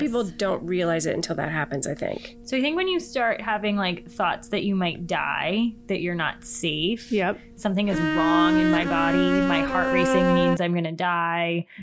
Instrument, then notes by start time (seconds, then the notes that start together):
cello
0.00 A#3
7.93 D#4
8.84 C#4
9.69 C4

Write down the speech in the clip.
people don't realize it until that happens i think So I think when you start having like thoughts that you might die, that you're not safe, Yep. something is wrong in my body, my heart racing means I'm going to die,